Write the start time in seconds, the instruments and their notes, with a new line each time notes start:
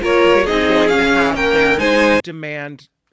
0.00 cello A#3, viola F4, violin A#4 C#5
0.44 cello C4, viola D#4, violin G#4 D#5
0.88 viola C#4, cello C#4, violin F5
1.33 cello A#3, violin A#4 G5
1.77 cello G#3, viola D#4, violin C5 G#5